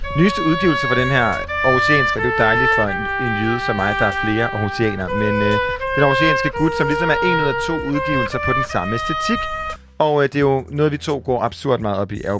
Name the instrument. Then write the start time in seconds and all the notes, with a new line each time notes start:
oboe
0.03 C#5
1.47 D5
2.17 A4
2.86 G4
5.07 B4
5.79 C5
6.53 A#4
7.93 C5
8.30 D5
8.68 D#5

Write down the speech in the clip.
nyeste udgivelse for den her aarhusianske, og det er jo dejligt for en, en jøde som mig, der er flere aarhusianer. Men øh, den aarhusianske gut, som ligesom er en ud af to udgivelser på den samme æstetik. Og øh, det er jo noget, vi to går absurd meget op i, er jo